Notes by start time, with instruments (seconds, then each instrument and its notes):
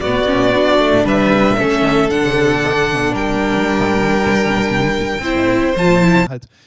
0.00 cello B3, viola B3, violin F#4 D5
0.26 viola C#4
0.53 viola D4
0.78 cello A3
1.04 cello G3, violin B4 E5
1.57 cello A3, viola C#4, violin A4
2.09 cello D3, viola D4, violin F#5
3.12 cello G3, violin A#4 G5
5.19 cello C4, viola E4, violin C5
5.76 cello F3, viola F4, violin A5
6.00 viola E4